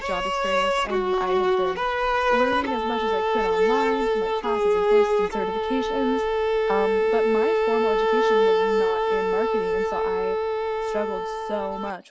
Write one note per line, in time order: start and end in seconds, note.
0.00 0.88 C#5
0.89 1.75 F#4
1.75 2.64 B4
2.66 4.42 A4
4.42 5.30 G#4
5.30 11.90 A4